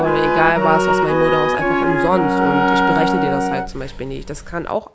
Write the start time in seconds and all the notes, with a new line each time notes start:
0.00 G#3 F4 B4 G#5
0.53 F#3 F#4 A#4 A#5
1.06 B3 D#5 G#5
1.58 C#4 F4 C#5
1.87 G#4
2.08 F#3 C#4 A#4 F#5